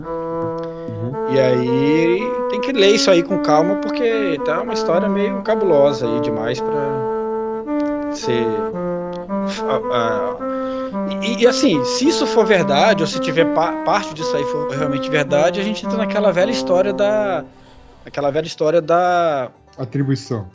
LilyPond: \new Staff \with { instrumentName = "bassoon" } { \time 4/4 \tempo 4 = 110 e2 a4 ais4 | b4 cis'4 d'4. cis'8 | b8 a8 g4 a4 d4 | a2 d'4 a4 |
f4 g8 a8 b4 c'4 | g4 c'8 b8 a4 g4 | c'8 d'8 dis'4 b4 c'4 | f4 g4 c2 | }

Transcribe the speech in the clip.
Wired, né? E aí tem que ler isso aí com calma, porque tá uma história meio cabulosa aí demais para ser. e, e, assim, se isso for verdade, ou se tiver pa- parte disso aí for realmente verdade, a gente entra naquela velha história da. Aquela velha história da Atribuição.